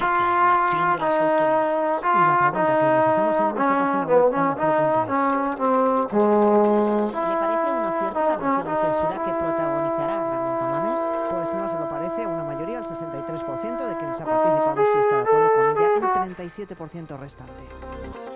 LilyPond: \new Staff \with { instrumentName = "trombone" } { \time 4/4 \tempo 4 = 118 f'2 dis'2 | f'4 dis'2 cis'4 | b8 cis'8 dis'4 cis'4 c'4 | gis2 e'2 |
dis'8 cis'8 dis'4 e'2~ | e'1~ | e'1 | dis'4 gis'4 a'4 gis'8 fis'8 | }